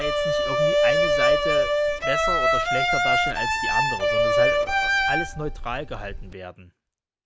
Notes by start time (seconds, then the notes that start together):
0.00 D5
2.01 E5
2.65 F5
3.35 A5
3.99 D5
4.66 G5